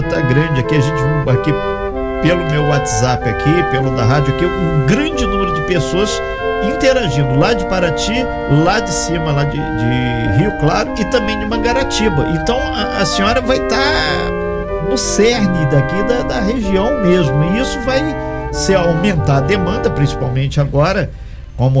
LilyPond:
<<
  \new Staff \with { instrumentName = "flute" } { \time 4/4 \tempo 4 = 94 b'4 c''4 d''4 e''4 | fis''4 g''4 e''2 | d''4 e''4 f''2~ | f''2. g''4~ |
g''4 gis''4 ais''8 gis''8 g''4~ | g''8 f''8 dis''4 d''2 | c''2 d''4 c''8 ais'8 | a'2 g'2 | }
  \new Staff \with { instrumentName = "oboe" } { \time 4/4 gis'4 a'4 b'4 c''4~ | c''4 d''4 c''2 | d''4 c''2 ais'4~ | ais'1~ |
ais'4 c''4 ais'4. c''8 | d''4 c''2 b'4 | g'2 a'4 g'4~ | g'4 fis'4 d'2 | }
  \new Staff \with { instrumentName = "horn" } { \time 4/4 e'2 g'2 | a'4 g'2.~ | g'2 c'4 d'4~ | d'2. dis'4~ |
dis'2 f'4 dis'4 | d'4 g'4 gis'4 g'8 f'8 | dis'2 d'2 | dis'4 d'8 c'8 ais2 | }
  \new Staff \with { instrumentName = "tuba" } { \time 4/4 e4 a4 g4 c'4 | b8 a8 b4 c'2 | b4 c'8 ais8 a4 ais4~ | ais2. dis'4 |
d'4 c'4 d'4 dis'4 | b4 c'4 f4 g4 | c4 c'4 fis4 g4 | c4 d4 g,2 | }
>>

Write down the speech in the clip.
está grande aqui. A gente viu aqui pelo meu WhatsApp aqui, pelo da rádio aqui, um grande número de pessoas interagindo lá de Paraty, lá de cima, lá de, de Rio Claro e também de Mangaratiba. Então a, a senhora vai estar tá no cerne daqui da, da região mesmo. E isso vai se aumentar a demanda, principalmente agora, como